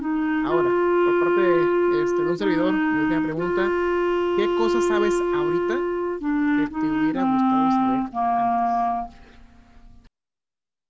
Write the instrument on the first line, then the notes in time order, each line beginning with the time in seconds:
clarinet
0.00 D#4
0.48 F4
2.38 D#4
3.36 F4
6.20 D4
6.70 D#4
7.13 C4
8.12 A#3